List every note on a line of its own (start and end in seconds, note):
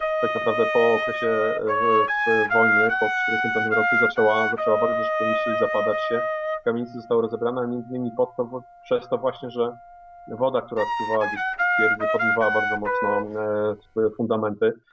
0.00 1.63 D#5
1.66 2.07 C#5
2.07 2.49 G#5
2.49 2.89 F5
2.89 3.70 F#5
3.70 4.12 F5
4.15 4.56 F#5
4.57 6.62 D#5
6.62 10.76 F5
10.76 11.17 A#5
11.20 11.36 G#5
11.36 11.57 F#5
11.58 11.99 F5
11.99 12.18 D#5
12.18 12.39 F5
12.40 12.81 F#5
12.85 13.26 B4